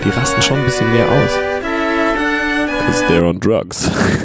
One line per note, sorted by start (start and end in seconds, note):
0.00 0.55 A#3
0.00 0.52 C#4
0.00 0.53 C#5
0.00 0.53 F#5
0.52 1.62 B3
0.52 1.06 F#4
0.52 1.60 B4
0.52 1.60 D5
1.10 1.61 G4
1.61 2.14 C#4
1.61 2.14 E4
1.61 2.69 A4
1.61 2.16 E5
2.14 2.67 D4
2.14 3.21 D4
2.14 2.67 F#5
2.67 3.21 B3
2.67 3.21 B4
2.67 3.20 G#5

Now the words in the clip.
Die rasten schon ein bisschen mehr aus. Cause they're on drugs.